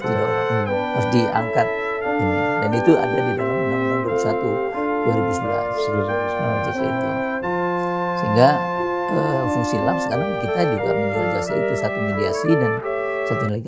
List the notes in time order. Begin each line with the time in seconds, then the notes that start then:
0.00 A3 A4 C5 F#5
0.66 B3 D4 B4 G5
1.34 C#4 E4 A4 E5
2.01 D4 F5
2.71 B3 G4 G5
3.37 C4 E5
4.06 A3 F4 F5
4.41 G4
4.73 D4 F4 A4
5.08 C4
5.41 A#3 D5
5.74 A3
6.07 A#3 G5
6.73 C4 E4 C5
7.41 F3 F4 A5
8.79 F4
9.09 E4
9.41 D4 D5
9.79 C4
10.11 A#3 G4 G5
10.45 A3 A4
10.77 G3 A#4 F5
11.13 F3 A4
11.46 G3 A#4 E5
11.81 G4
12.13 A3 E4
12.33 C#5
12.45 A4 D5
12.81 G4 C#5 E5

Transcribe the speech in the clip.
didorong, harus diangkat ini. Dan itu ada di dalam Undang-Undang 21 2011 2019. Undang OJK itu. Sehingga eh, fungsi lab sekarang kita juga menjual jasa itu satu mediasi dan satu lagi